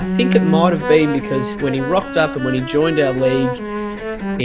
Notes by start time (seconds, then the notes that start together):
0.00 F#3
0.80 B3
0.99 A#3
1.19 G#3
1.61 A#3
1.77 B3
2.02 C#4
2.38 D4
2.59 E4
2.80 F#4
3.19 B3
3.58 G#3
3.99 A3
4.20 G3